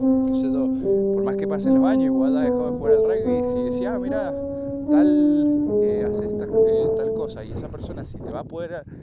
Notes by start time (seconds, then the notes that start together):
0.00 C4
0.83 G3
1.63 C4
2.41 B3
2.83 A3
3.24 B3
4.05 C#4
4.86 D4
5.66 G#3
6.50 A3